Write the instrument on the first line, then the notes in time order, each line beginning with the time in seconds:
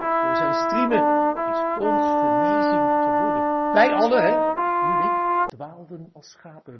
trombone
0.00 E4
0.90 D4
1.36 E4
1.81 D4
4.11 D#4
4.56 F4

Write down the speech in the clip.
Door zijn striemen is ons genezing geworden. Wij alle, hè, u en ik, dwaalden als schapen.